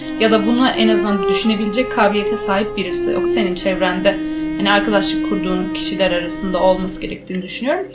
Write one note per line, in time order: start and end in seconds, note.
0.01 0.72 D#4
0.74 1.06 F4
1.06 1.42 G4
1.44 2.86 G#4
2.87 3.57 F4
3.57 7.12 D#4